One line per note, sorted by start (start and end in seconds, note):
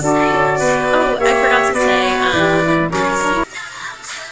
0.00 0.30 D4
0.00 1.15 F#4
0.00 0.59 A4
0.00 1.20 D5
0.32 0.61 C#4
0.59 1.17 B3
0.59 1.16 B4
1.17 1.72 A#3
1.17 1.75 G4
1.17 1.73 C#5
1.17 1.74 E5
1.72 2.30 B3
1.72 2.32 F#4
1.72 2.88 B4
1.72 2.03 D5
2.03 2.31 C#5
2.32 2.90 E3
2.32 2.62 G4
2.32 2.90 D5
2.62 2.90 E4
2.90 3.44 F#3
2.90 3.19 C#4
2.90 3.44 A#4
2.90 3.44 C#5
3.20 3.32 D4
3.32 3.44 E4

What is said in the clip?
Oh, I forgot to say, um